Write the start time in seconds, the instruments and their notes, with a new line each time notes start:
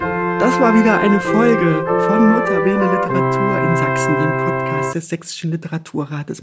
0.00 tuba F3, trombone F4, horn A4, trumpet C5
1.23 tuba E3, trombone G4, horn C5
1.86 tuba F3, trombone A4, trumpet D5
2.45 tuba G3, trombone G4, horn B4
2.79 trombone F4
3.08 tuba C3, trombone E4, horn G4, trumpet C5